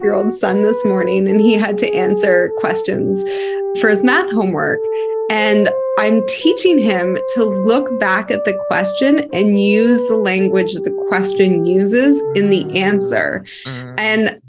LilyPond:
\new Staff \with { instrumentName = "horn" } { \time 4/4 \tempo 4 = 145 fis'4 b'2 a'4 | gis'2 a'4 g'4~ | g'2. a'4~ | a'4 c''2~ c''8 b'8 |
c''1 | d''2~ d''8 c''8 b'4~ | b'4 a'4 g'2~ | g'4 a'4 g'8 fis'8 g'4 | }